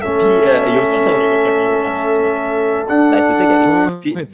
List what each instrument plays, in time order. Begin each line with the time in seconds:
0.00 tuba A3, trombone C#4, horn A4, trumpet E5
2.87 trombone D4, tuba D4, trumpet F#5